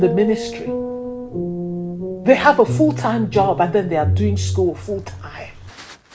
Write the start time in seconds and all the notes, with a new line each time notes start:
0.00 A#3
0.65 B3
1.33 F3
1.99 F#3
2.67 B2
3.35 C#3
4.01 F#2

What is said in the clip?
the ministry. They have a full time job and then they are doing school full time.